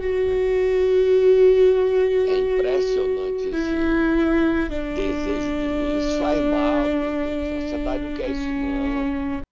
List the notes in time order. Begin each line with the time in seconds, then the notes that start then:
0.00 F#4
3.52 E4
4.70 D4
8.24 C#4